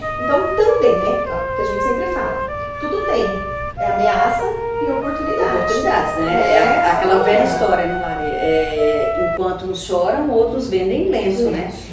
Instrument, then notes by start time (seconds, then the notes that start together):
flute
0.00 D#5
0.65 D5
1.25 C5
2.47 D5
3.76 F5
4.39 A#4
5.01 D#5
6.26 F5
6.86 F#5
8.75 E5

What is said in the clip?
Então, também, né? Que a gente sempre fala, tudo tem é ameaça e oportunidade. Oportunidades, né? É, é aquela velha história, no Lari? É, enquanto uns choram, outros vendem lenço, né?